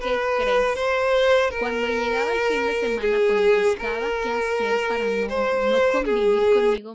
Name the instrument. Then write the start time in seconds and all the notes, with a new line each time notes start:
violin
0.00 B4
0.75 C5
1.50 A#4
3.01 G#4
3.78 A#4
5.29 C5
6.04 G#4